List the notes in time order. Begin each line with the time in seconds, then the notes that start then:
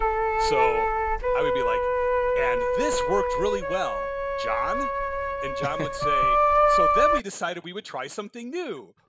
0.00 A4
1.22 B4
3.59 C#5
5.99 D5